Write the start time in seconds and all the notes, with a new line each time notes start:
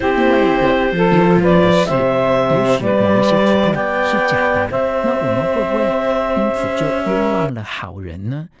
0.00 C4 E4 G4 C5
0.92 F3 F4 A4
1.40 B4 D5
1.86 C3 G4 C5 E5
2.79 G3 B4 D5
3.74 B3 D5 G5
4.70 C4 C5 E5
6.56 C#4
7.03 A#4